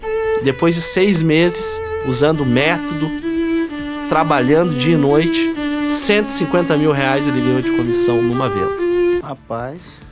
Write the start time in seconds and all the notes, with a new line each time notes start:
0.02 A4
0.43 B4
1.40 A4
2.34 D4
3.22 E4
3.69 D4
4.60 B3
5.10 E4
5.55 D4
6.00 C#4
6.95 D4
7.62 E4
7.85 F4
8.33 G4
8.77 F4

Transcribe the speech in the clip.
Depois de seis meses, usando o método, trabalhando dia e noite, 150 mil reais ele ganhou de comissão numa venda. Rapaz.